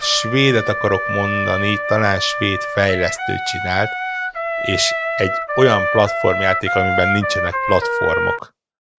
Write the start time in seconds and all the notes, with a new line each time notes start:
0.00 D5
2.87 E5
3.17 F#5
4.34 E5
5.47 D5
6.06 E5
6.65 F5
7.21 D5
7.52 C5
7.81 A#4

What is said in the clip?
svédet akarok mondani, talán svéd fejlesztő csinált, és egy olyan platformjáték, amiben nincsenek platformok.